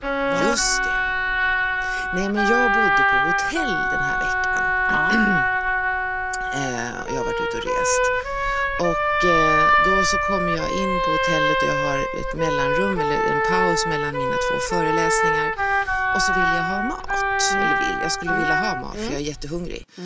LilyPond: \new Staff \with { instrumentName = "oboe" } { \time 4/4 \tempo 4 = 102 cis'4 fis'2. | g'2 fis'2~ | fis'1 | ais'4 b'4 cis''4 d''4~ |
d''2 c''2~ | c''4 b'4 a'2 | b'4 a'4. g'8 fis'4~ | fis'4 g'2 fis'4 | }